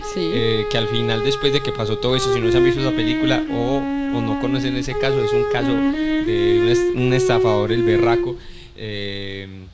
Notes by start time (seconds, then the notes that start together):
0.00 G#4
2.09 G4
2.41 F4
2.76 D#4
3.46 C#4
4.90 G#4
5.59 C#4
5.93 D#4
6.25 F4
6.98 F#4
7.66 F4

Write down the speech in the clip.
Sí. eh, que al final, después de que pasó todo eso, si no se han visto esa película o, o no conocen ese caso, es un caso de un, est- un estafador, el berraco. eh,